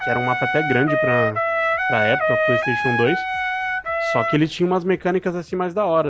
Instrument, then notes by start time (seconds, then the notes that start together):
trumpet
0.00 F#5
0.87 D#5
1.35 E5
1.77 F#5
2.20 D#5
2.62 G#5
3.06 F#5
3.84 E5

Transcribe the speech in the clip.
que era um mapa até grande pra, pra época, PlayStation 2. Só que ele tinha umas mecânicas assim mais da hora.